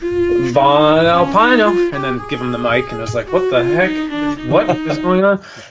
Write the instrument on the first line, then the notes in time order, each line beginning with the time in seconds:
viola
0.01 F4
0.52 D#4
1.11 C#4
1.36 D#4
1.64 F4
1.94 G4
2.17 G#4
3.27 F#4
3.55 F4
3.81 D#4
4.09 D4
4.37 D#4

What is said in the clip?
Von Alpino, and then give him the mic, and it was like, what the heck? What is going on?